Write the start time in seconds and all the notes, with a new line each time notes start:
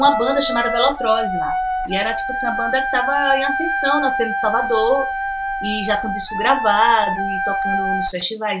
0.00 E5
0.95 F#5
1.89 G5
6.27 A5
7.16 G5